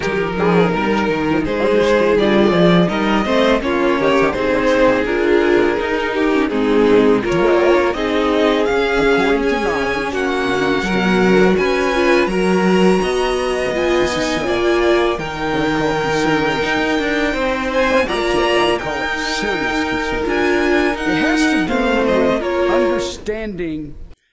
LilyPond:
<<
  \new Staff \with { instrumentName = "violin" } { \time 4/4 \tempo 4 = 83 ais'2 c''4 d''4 | dis''4 cis''4 c''4 ais'4~ | ais'4 gis'4 cis''4 dis''4 | f''4 gis''4 fis''2 |
gis''4 ais''2 gis''4~ | gis''4 g''2.~ | g''8 gis''8 ais''4 g''2 | gis''4 fis''4 f''8 dis''8 cis''4 | }
  \new Staff \with { instrumentName = "violin" } { \time 4/4 g'8 gis'8 ais'4 gis'2 | ais'8 c''8 f'8 g'8 gis'2~ | gis'8 g'8 dis'4 ais'4 gis'4~ | gis'2 fis'4 ais'4 |
b'4 ais'4 dis''2 | d''4 ais'2. | c''4 d''4 ais'2~ | ais'2 c''4 ais'4 | }
  \new Staff \with { instrumentName = "viola" } { \time 4/4 dis'2. f'4 | dis'8 c'8 cis'4 dis'4 f'4 | dis'8. cis'16 c'4 f'4 dis'4 | cis'2. fis'4~ |
fis'8 f'8 fis'2 f'8 dis'8 | f'4 dis'2.~ | dis'4 f'4 dis'2 | f'4 dis'4 c'4 f'4 | }
  \new Staff \with { instrumentName = "cello" } { \time 4/4 dis8 f8 g8 dis8 gis4 g8 f8 | g8 a8 ais4 c'4 d'4 | dis'4 gis4 ais4 c'4 | cis'2 ais4 fis4 |
cis'4 fis4 b2 | ais4 dis2 dis'8 d'8 | c'4 ais4 dis'2 | d'4 dis'4 a4 ais4 | }
>>